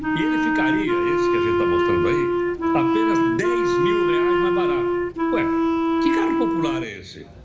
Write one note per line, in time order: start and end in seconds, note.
0.00 0.85 D#4
0.85 2.56 F4
2.58 3.40 E4
3.40 5.11 F4
5.15 6.85 E4